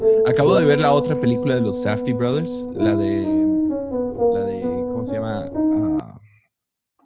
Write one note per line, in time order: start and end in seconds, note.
0.00 0.44 A3
0.44 2.75 B3
2.78 3.23 E4
3.23 3.69 D#4
3.69 3.91 C#4
3.91 4.14 B3
4.17 4.61 A#3
4.61 5.07 B3
5.07 5.53 C#4
5.54 6.00 D#4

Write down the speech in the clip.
Acabo de ver la otra película de los Safety Brothers, la de, la de, ¿cómo se llama? Ah,